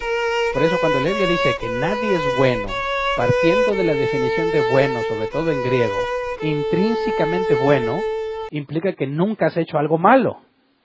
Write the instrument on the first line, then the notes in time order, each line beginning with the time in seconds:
violin
0.00 A#4
0.52 B4
1.05 C#5
1.60 B4
2.68 C#5
3.19 B4
3.71 A4
5.31 B4
6.38 A4